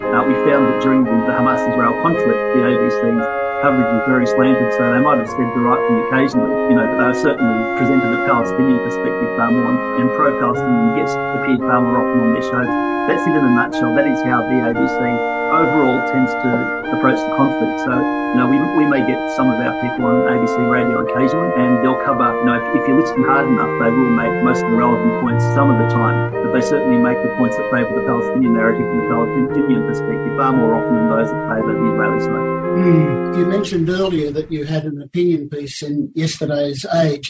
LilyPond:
<<
  \new Staff \with { instrumentName = "trumpet" } { \time 4/4 \tempo 4 = 57 gis'4 dis''2 f''4 | dis''4 cis''4 dis''4 f''4 | dis''2 f''4 dis''4 | gis''4 g''4 f''2 |
g''4 gis''4 g''4 f''4 | dis''4 d''4 c''2 | ais'4 dis''2 c''4 | ais'2 c''4 gis'4 | }
  \new Staff \with { instrumentName = "horn" } { \time 4/4 dis'4 gis'4 c''4 cis''4 | c''4 ais'4 gis'8 fis'8 f'4 | ais'4 gis'2 g'4 | f'4 ais'2.~ |
ais'2. c''4~ | c''4 ais'2 a'4 | f'4 ais'4 c''8 ais'8 gis'4~ | gis'2 g'4 f'4 | }
  \new Staff \with { instrumentName = "trombone" } { \time 4/4 c'4 dis'4 gis'2~ | gis'4 f'4 dis'4 cis'4~ | cis'4 c'4 cis'4 c'4 | f'4 dis'4 d'2 |
dis'4 f'4 dis'4 c'4 | f'2 g'4 f'8 dis'8 | d'4 dis'2 f'4~ | f'4 dis'4 c'2 | }
  \new Staff \with { instrumentName = "tuba" } { \time 4/4 gis4 c'4 gis4 cis'4 | gis4 ais4 c'4 cis'4 | fis4 gis4 cis4 c'4 | d'4 dis'4 ais2 |
dis'4 d'4 dis'4 a4~ | a4 ais4 dis4 f4 | ais,4 g4 gis8 g8 f8 dis8 | d4 dis4 e4 f4 | }
>>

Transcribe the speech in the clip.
Uh, we found that during the, the Hamas-Israel conflict, the ABC's coverage was very slanted, so they might have said the right thing occasionally, you know, but they certainly presented a Palestinian perspective far more, and, and pro-Palestinian guests appeared far more often on their shows. That's it in a nutshell. That is how the ABC overall tends to approach the conflict. So you know, we, we may get some of our people on ABC radio occasionally and they'll cover, you know, if, if you listen hard enough, they will make most of the relevant points some of the time, but they certainly make the points that favour the Palestinian narrative and the Palestinian perspective far more often than those that favour the Israeli side. Mm. You mentioned earlier that you had an opinion piece in yesterday's Age.